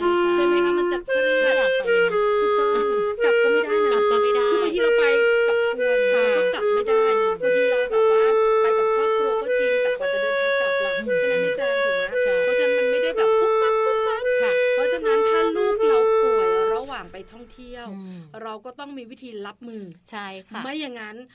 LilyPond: \new Staff \with { instrumentName = "clarinet" } { \time 4/4 \tempo 4 = 114 f'2 c''4. ais'8 | gis'2 ais'4 gis'4~ | gis'4 ais'2 b'4~ | b'8 gis'8 a'4 b'4 a'4~ |
a'2 b'4 cis''4~ | cis''4 b'4 cis''4 b'4~ | b'4 a'2 b'4~ | b'8 a'4 gis'8 a'2 | }